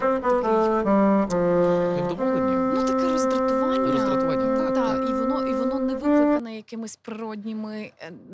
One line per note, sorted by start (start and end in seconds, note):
0.00 0.19 C4
0.22 0.42 B3
0.42 0.84 A3
0.84 1.26 G3
1.29 2.14 F3
2.16 6.01 C4
6.01 6.40 D4